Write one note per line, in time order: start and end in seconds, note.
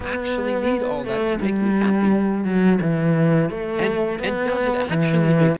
0.00 1.04 B3
1.04 1.39 A3
1.40 2.44 G3
2.44 2.79 F#3
2.81 3.50 E3
3.50 4.19 A3
4.19 4.88 B3
4.89 5.57 E3